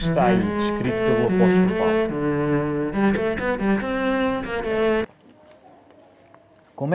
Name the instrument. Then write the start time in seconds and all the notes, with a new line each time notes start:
cello
0.01 E3
0.20 F#3
0.42 G#3
0.87 A3
1.28 F#3
1.68 A3
2.09 D3
2.93 G3
3.16 A3
3.39 B3
3.59 G3
3.80 C4
4.44 A#3
4.63 A3